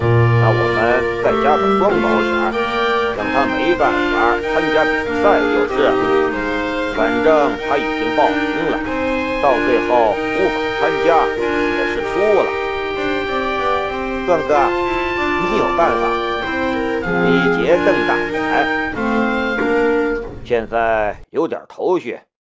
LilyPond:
<<
  \new Staff \with { instrumentName = "oboe" } { \time 4/4 \tempo 4 = 95 d''2 e''4 f''4 | g''4 gis''8 g''8 f''4 g''4 | f''4 dis''4 f''2 | g''2 gis''2 |
g''2 gis''4 g''4~ | g''2. a''4~ | a''4 g''2 f''4 | gis''4 g''4 f''2 | }
  \new Staff \with { instrumentName = "viola" } { \time 4/4 ais'2. c''4 | d''4 c''4. ais'4.~ | ais'8 gis'8 g'4 c''4 ais'4~ | ais'2 c''4 ais'4~ |
ais'1~ | ais'8 c''8 d''4 c''2 | d''2 c''8 ais'8 gis'4 | ais'2 c''4 ais'4 | }
  \new Staff \with { instrumentName = "clarinet" } { \time 4/4 f'2 g'4 f'4 | ais'4 dis'4 f'4 dis'4 | d'4 dis'2 d'4 | dis'2. f'4 |
dis'4 g'4 f'4 g'4~ | g'2. f'4~ | f'2 e'4 c'4 | f'4 dis'4 c'4 d'4 | }
  \new Staff \with { instrumentName = "double bass" } { \time 4/4 ais,4 ais4 a8 g8 a4 | ais4 c'4 d'4 dis'4 | ais4 c'8 ais8 gis4 ais4 | dis'4 d'4 c'4 d'4 |
dis'2 d'4 dis'4~ | dis'8 d'8 c'8 b8 c'4 f'8 e'8 | d'8 c'8 ais4 c'4 f4 | d'4 dis'4 a4 ais4 | }
>>